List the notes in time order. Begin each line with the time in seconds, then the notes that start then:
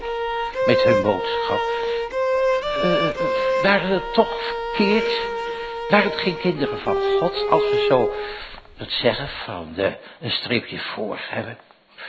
0.00 A#4
0.54 C5
1.04 A#4
2.11 C5
2.61 D5
3.15 C5
3.69 A#4
6.55 G#4
6.85 G4
7.33 G#4